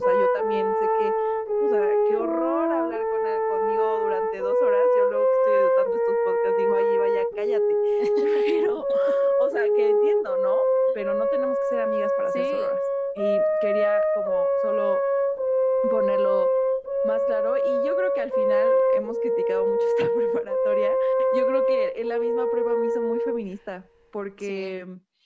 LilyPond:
\new Staff \with { instrumentName = "horn" } { \time 4/4 \tempo 4 = 82 b'8 a'4. gis'4 e'4 | a'2 b'4 c''4 | ais'2 gis'2 | cis''4 gis'4 c''4 cis''4~ |
cis''2 dis''4. cis''8~ | cis''4 c''2 cis''4~ | cis''4 c''4 ais'2 | c''2 ais'2 | }